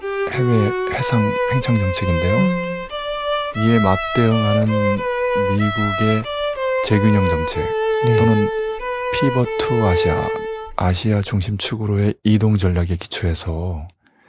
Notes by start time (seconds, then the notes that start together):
0.00 G4
0.33 F#4
0.97 B4
1.61 C5
2.89 D5
3.54 E5
4.31 D5
4.68 C5
4.97 B4
5.58 E5
6.24 D5
6.55 C5
6.89 B4
7.53 A4
8.79 B4
9.43 A4